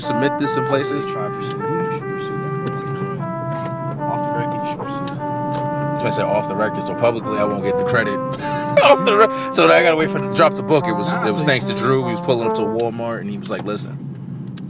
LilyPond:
\new Staff \with { instrumentName = "trombone" } { \time 4/4 \tempo 4 = 150 d'4 a'4 g'2 | a'4 g'2. | e'2 d'2 | cis'4 d'2.~ |
d'2 c'4 b4 | c'4 d'4 c'2 | b4 g2 f4~ | f4 g4 f4 a4 | }